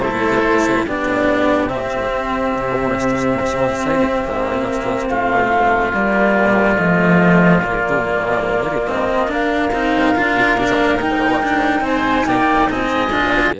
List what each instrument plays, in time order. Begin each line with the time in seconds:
0.00 cello A3 E4, oboe A4, flute C5
0.85 cello B3 D4, oboe G4, flute D5
1.68 cello C4, flute E5
2.54 cello C3
3.40 cello C4
4.24 cello A#3
5.08 cello A3, oboe F4, flute F5
5.93 cello G3 A#3, flute D5
6.76 cello F3 A3, flute D#5
7.62 cello A#3, flute D5
8.87 cello C4, flute D#5
9.27 cello D4, oboe A#4, flute F5
9.71 cello C4 D#4
10.16 cello D4 F4
10.56 cello A#3 D4
10.97 cello D#4, flute G5
11.42 cello D4
11.80 cello C4, oboe C5, flute G#5
12.26 cello A#3, oboe D5, flute G5
12.69 cello C4, oboe D#5, flute G#5
13.10 cello D4 F4